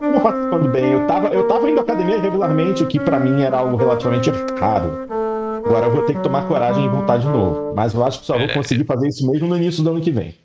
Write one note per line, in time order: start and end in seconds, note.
0.00 0.26 D4
0.26 0.79 C4
0.79 1.32 D4
1.32 1.86 A#3
1.86 2.39 D#4
2.39 2.93 C4
2.93 3.47 C#4
3.47 3.74 G#3
3.77 4.01 A#3
4.01 5.08 C4
5.08 5.62 A3
5.62 6.13 A#3
6.13 6.66 F#3
6.67 7.20 G3
7.22 7.76 D3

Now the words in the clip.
participando bem. Eu tava, eu tava indo à academia regularmente, o que para mim era algo relativamente raro. Agora eu vou ter que tomar coragem e voltar de novo. Mas eu acho que só vou é. conseguir fazer isso mesmo no início do ano que vem.